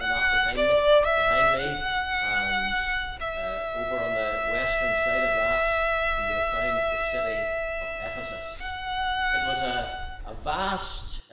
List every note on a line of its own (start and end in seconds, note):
0.00 0.54 F#5
0.56 1.04 D5
1.04 1.58 E5
1.58 3.19 F#5
3.20 8.56 E5
8.59 10.20 F#5